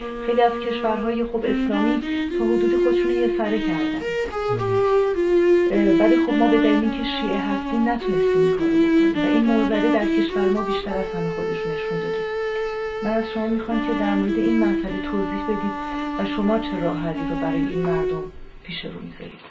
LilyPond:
\new Staff \with { instrumentName = "viola" } { \time 4/4 \tempo 4 = 105 ais2~ ais8 c'8 d'8 dis'8 | f'2 dis'4 ais'8 gis'8 | g'4 f'4 e'4 d'4 | cis'2 fis'4 e'4 |
d'8 cis'8 d'8 e'8 fis'8 g'8 a'4~ | a'1 | d'4 e'4 d'2~ | d'2 cis'4 fis'4 | }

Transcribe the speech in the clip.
خیلی از کشورهای خب اسلامی تا حدود خودشون یه سره کردند. بله. ولی خب ما به دلیل اینکه شیعه هستیم نتونستیم این کارو بکنیم. و این موزله در کشور ما بیشتر از همه خودشون نشون داده. من از شما می‌خوام که در مورد این مسئله توضیح بدید و شما چه راه حلی رو برای این مردم پیش رو می‌ذارید.